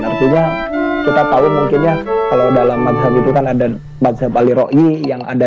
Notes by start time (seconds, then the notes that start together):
0.00 C#4 E4 E5 A5
0.35 G5
0.68 D4 F4 F5
1.03 A4 D5
1.35 G3 A#4 E5
1.71 E4 C#5 F5
1.86 B4 G5
2.04 A3 A4 C#5 E5
2.37 G4
2.70 D3 F#4 A4 D5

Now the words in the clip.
Artinya kita tahu mungkin ya kalau dalam mazhab itu kan ada mazhab Ali Ro'i yang ada